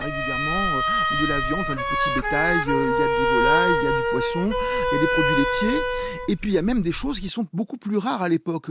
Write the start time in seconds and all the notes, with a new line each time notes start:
0.00 D#5
1.76 C#5
2.22 G#4
2.66 A#4
4.49 B4